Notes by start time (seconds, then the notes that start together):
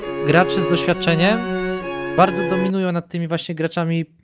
0.00 C#3 F4 G#4 C#5
0.91 F#3 F#4 C#5 F#5
1.82 C#3 F4 G#5
2.28 B4